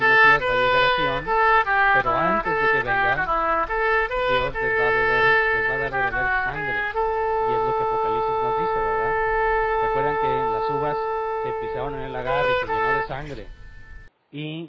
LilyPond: \new Staff \with { instrumentName = "oboe" } { \time 4/4 \tempo 4 = 147 a'4 b'2 a'4 | g'4 e'4 a'4 g'8. fis'16 | e'4 a'4 b'4 a'4~ | a'2~ a'8 g'8 fis'4 |
gis'4 a'2.~ | a'1~ | a'1~ | a'2 b'4 a'4 | }